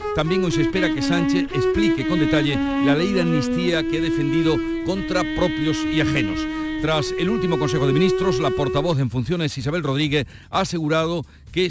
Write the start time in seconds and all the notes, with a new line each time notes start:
0.00 G#4
0.25 F#4
0.50 E4
0.73 D#4
0.96 C#4
1.50 F#4
1.74 E4
1.98 D#4
2.48 C#4
2.96 B3
3.72 E4
4.94 D#4
6.93 F#4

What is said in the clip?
También hoy se espera que Sánchez explique con detalle la ley de amnistía que ha defendido contra propios y ajenos. Tras el último Consejo de Ministros, la portavoz en funciones, Isabel Rodríguez, ha asegurado que